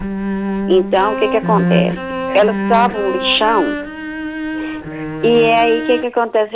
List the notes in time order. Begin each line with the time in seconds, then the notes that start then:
0.00 G3
0.96 C4
1.42 F3
1.96 C4
2.40 G3
2.93 C4
3.40 D4
3.84 D#4
4.85 D#3
5.57 D#4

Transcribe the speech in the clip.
Então, o que que acontece? Ela estava um lixão. E aí, o que que acontece?